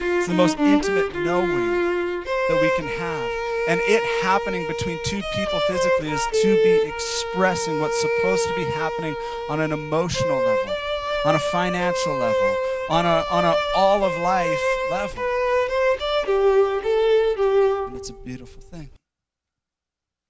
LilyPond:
\new Staff \with { instrumentName = "violin" } { \time 4/4 \tempo 4 = 107 f'8 dis'8 d'8 g'8 f'2 | c''4 ais'2.~ | ais'4~ ais'16 dis''8 d''8 c''8 ais'8 a'8.~ | a'16 ais'2.~ ais'8.~ |
ais'2 c''4 d''4~ | d''4 c''2 d''4~ | d''4 c''2 b'4 | c''8 d''8 g'4 a'4 g'4 | }